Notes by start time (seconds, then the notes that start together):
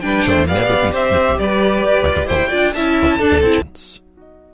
0.00 G3 D4 B4 G5
0.25 A3 C5
0.47 B3 G4 D5 F5
0.91 C4 C5 E5
1.38 G3 B4 D5
1.83 G4
2.06 F4
2.26 E4 C5 G5
2.48 D4 F4 D5
2.73 C#4 E4 E5 A5
3.18 D4 A4
3.41 C4 E4